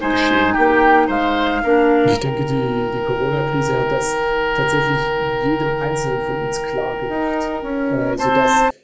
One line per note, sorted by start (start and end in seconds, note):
0.00 0.56 G#3
0.00 1.64 D#4
0.00 0.54 C5
0.00 0.53 G#5
0.53 1.08 A#3
0.53 1.07 G4
0.53 1.07 G5
1.07 1.62 G#3
1.07 1.61 C5
1.07 2.17 F5
1.63 2.17 A#3
1.63 2.17 D4
1.63 8.17 A#4
2.17 7.08 D#3
2.17 8.70 D#4
2.17 8.17 G5
7.08 7.62 D#4
7.62 8.17 C#4
8.17 8.70 C4
8.17 8.70 C5
8.17 8.70 A5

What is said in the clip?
geschehen können. Ich denke, die, die Corona-Krise hat das tatsächlich jedem Einzelnen von uns klar gemacht, äh, sodass